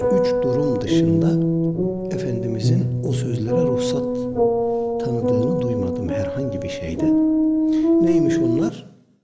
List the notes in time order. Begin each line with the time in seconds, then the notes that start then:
0.00 B3
0.87 E3
1.77 F#3
2.62 B2
3.47 B3
4.35 A#3
5.21 B3
6.07 C#4
6.98 D#4
7.82 E4